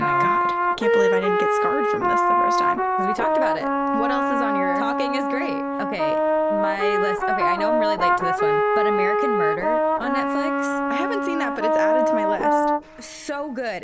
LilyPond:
\new Staff \with { instrumentName = "trombone" } { \time 4/4 \tempo 4 = 150 f'2 ais'4 gis'4~ | gis'4 f'2 fis'4 | dis'4 cis'2.~ | cis'2. dis'4~ |
dis'4 gis'4 fis'8 f'8 dis'4 | f'8 fis'8 gis'2. | dis'4 cis'2.~ | cis'4 dis'2 d'4 | }